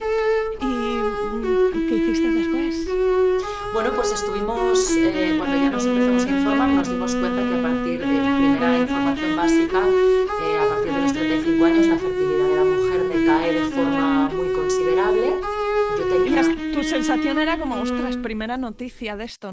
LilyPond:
\new Staff \with { instrumentName = "viola" } { \time 4/4 \tempo 4 = 105 a'4 gis'4. fis'8 e'4~ | e'4 fis'4 gis'2 | fis'8 e'8 dis'8 cis'8 b4 cis'4 | b2 cis'4 b8 cis'8 |
dis'8 e'8 fis'4 gis'4 cis'8 dis'8 | e'4 fis'2 e'8 dis'8 | cis'4 fis'2 gis'4 | fis'8 e'8 dis'2 b4 | }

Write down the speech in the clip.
¿Y qué hiciste después? Bueno, pues estuvimos, eh, cuando ya nos empezamos a informar, nos dimos cuenta que a partir, eh, primera información básica, eh, a partir de los 35 años la fertilidad de la mujer decae de forma muy considerable. Yo tenía... Y tu sensación era como, ostras, primera noticia de esto, ¿no?